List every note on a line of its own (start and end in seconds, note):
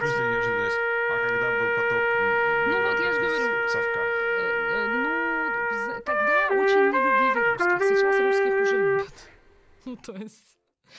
0.00 6.04 A#4
6.06 6.49 D5
6.49 6.92 G4
6.92 7.34 C5
7.34 7.56 A#4
7.59 7.79 F4
7.79 9.09 G4